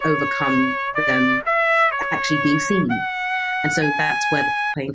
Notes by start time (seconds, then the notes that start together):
0.00 C#5
0.94 D5
1.45 E5
1.91 C#5
2.89 F#5
3.81 G#5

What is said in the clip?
overcome them actually being seen. And so that's where the playing